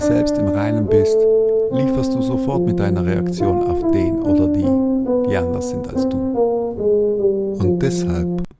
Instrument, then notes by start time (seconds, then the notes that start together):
tuba
0.00 D4
0.86 A3
1.71 C4
2.52 F3
3.39 F4
3.81 E4
4.23 D4
4.62 C4
5.05 B3
5.94 C4
6.34 A#3
6.78 G#3
7.18 G3
7.62 F3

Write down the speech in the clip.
selbst im Reinen bist, lieferst du sofort mit deiner Reaktion auf den oder die, die anders sind als du. Und deshalb,